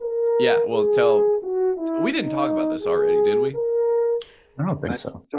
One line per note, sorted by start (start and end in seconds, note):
0.00 0.70 A#4
0.70 1.40 G#4
1.42 1.76 F#4
1.76 2.12 E4
2.12 2.80 D#4
2.80 3.50 G#4
3.54 4.24 A#4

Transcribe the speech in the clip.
yeah, well, tell we didn't talk about this already, did we? I don't think so. I so.